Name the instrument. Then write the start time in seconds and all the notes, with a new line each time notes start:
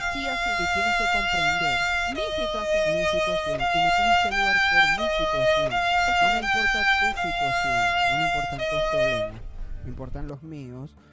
violin
0.00 F5
2.15 D#5
3.59 F5
4.31 G5
4.97 D#5
5.70 F5
6.42 G5
7.16 F5
8.58 D#5